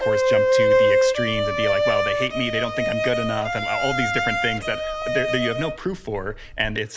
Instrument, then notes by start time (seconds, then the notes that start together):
violin
0.00 C5
1.14 D5
2.30 D#5
3.44 F5
4.62 D#5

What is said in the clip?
course, jump to the extremes and be like, well, they hate me. They don't think I'm good enough. And all these different things that you have no proof for. And it's